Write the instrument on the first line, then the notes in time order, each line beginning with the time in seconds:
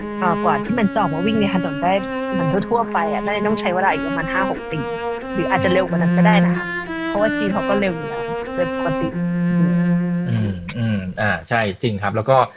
cello
0.00 G#3
0.67 C#4
1.95 C4
2.58 G#3
3.89 C#4
4.20 C4
4.57 A#3
5.21 C4
5.89 F3
6.55 F4
6.86 E4
7.18 D4
7.50 C4
7.82 A#3
8.45 C4
9.13 F3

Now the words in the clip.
กว่าที่มันจะออกมาวิ่งในถนนได้เหมือนทั่วๆไปอะน่าจะต้องใช้เวลาอีกประมาณห้าหกปีหรืออาจจะเร็วกว่านั้นก็ได้นะคะเพราะว่าจีนเขาก็เร็วอยู่แล้วโดยปกติอืมอืมอ่าใช่จริงครับ แล้วก็